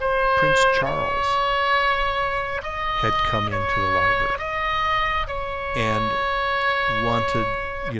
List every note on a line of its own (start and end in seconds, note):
0.00 0.85 C5
0.85 2.61 C#5
2.62 3.51 D#5
3.51 4.38 C#5
4.38 5.26 D#5
5.27 7.92 C#5